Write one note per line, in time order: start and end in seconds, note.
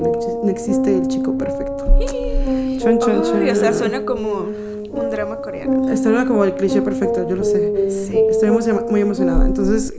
0.00 0.67 A#3
0.67 1.38 C4
1.39 2.44 C#4
2.44 2.80 C4
2.80 3.49 A#3
3.49 4.90 G#3
4.93 5.63 C#4
5.64 6.31 C4
6.31 6.66 C#4
6.68 7.01 C4
7.01 7.37 A#3
7.39 7.73 G#3
7.73 8.09 G3
8.12 8.46 A3
8.46 9.16 A#3
9.16 9.87 C4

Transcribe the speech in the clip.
no, no existe el chico perfecto. Chon, chon, Ay, o sea, chon. suena como un drama coreano. Esto era como el cliché perfecto, yo lo sé. Sí. Estoy muy, muy emocionada. Entonces